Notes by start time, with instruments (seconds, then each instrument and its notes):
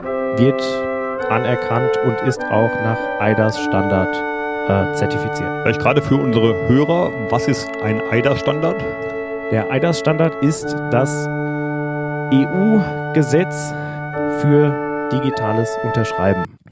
0.00 tuba C4, trombone G4, horn C5, trumpet E5
1.18 tuba B3, trombone A4, trumpet F#5
1.78 tuba A3
2.35 tuba B3, trombone D4, horn B4, trumpet G5
2.99 tuba C#4
3.54 tuba D4, horn A4, trumpet F#5
4.75 tuba D3
5.88 tuba A3, trombone C#4, trumpet E5
10.60 tuba D3, trombone D4, trumpet F#5
14.10 tuba D4, trombone A4, horn D5
15.28 tuba C#4, horn E5, trumpet A5